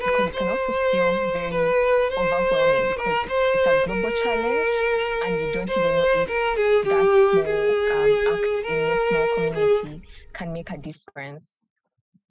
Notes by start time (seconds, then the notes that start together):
0.00 B4
0.33 C5
1.50 B4
2.10 C5
2.96 A#4
3.28 C5
3.86 A#4
5.67 C5
6.27 A#4
6.56 G#4
6.85 G4
7.45 G#4
8.63 A#4
9.55 G#4